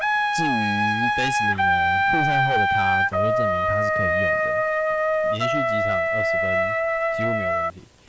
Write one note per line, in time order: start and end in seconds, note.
0.00 1.54 G#5
1.57 3.11 G5
3.12 5.39 D#5
5.39 7.70 E5